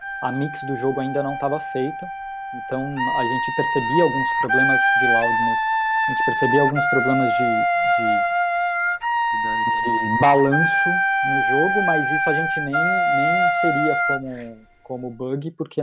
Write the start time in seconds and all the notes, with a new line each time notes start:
0.00 G5
2.97 A#5
4.48 G5
5.22 A5
6.75 F5
9.00 A#5
10.50 G5
12.72 F5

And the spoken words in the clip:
A mix do jogo ainda não estava feita. Então a gente percebia alguns problemas de loudness. A gente percebia alguns problemas de, de, de balanço no jogo, mas isso a gente nem, nem seria como como bug, porque